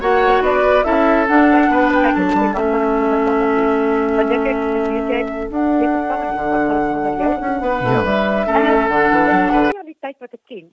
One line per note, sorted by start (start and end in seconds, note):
0.00 0.41 A#3
0.00 0.83 F#4
0.00 0.42 C#5
0.00 0.43 F#5
0.41 0.83 B3
0.41 0.85 B4
0.41 0.83 D5
0.83 1.28 C#4
0.83 1.26 E4
0.83 1.69 A4
0.83 1.26 E5
1.27 2.55 D4
1.27 1.68 D4
1.27 1.90 F#5
1.68 2.11 B3
1.68 2.13 B4
1.94 2.14 G5
2.13 2.34 F#3
2.13 7.62 A4
2.13 2.53 A5
2.34 2.54 G3
2.53 5.49 A3
2.53 5.51 C#4
2.53 5.49 E5
5.49 6.34 D4
5.49 8.47 D4
5.49 8.03 F#5
6.35 7.17 D3
7.17 7.38 D4
7.40 7.60 C#4
7.60 7.81 B3
7.60 8.46 B4
7.83 8.04 A3
8.03 8.46 G3
8.03 8.87 E5
8.46 8.88 A3
8.46 8.89 C#4
8.46 9.51 A4
8.87 9.09 D3
8.87 9.72 D4
8.87 9.72 F#5
9.11 9.30 E3
9.30 9.51 F#3
9.51 9.72 D3
9.51 9.72 B4